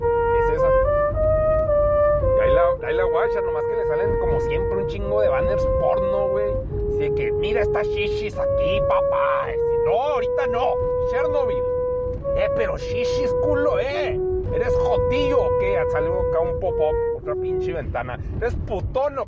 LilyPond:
\new Staff \with { instrumentName = "horn" } { \time 4/4 \tempo 4 = 108 ais'4 c''8 d''8 dis''4 d''4 | c''4 ais'2.~ | ais'4 c''2. | gis'2. cis''4~ |
cis''4 ais'4 b'2~ | b'2 cis''4 b'4~ | b'4 fis'4 b'2~ | b'2 ais'4 fis'4 | }